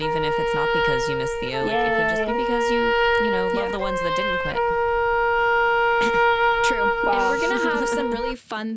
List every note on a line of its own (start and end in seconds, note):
0.00 1.52 A#4
1.52 2.26 A4
2.26 3.78 A#4
3.79 4.54 C5
4.54 8.34 A#4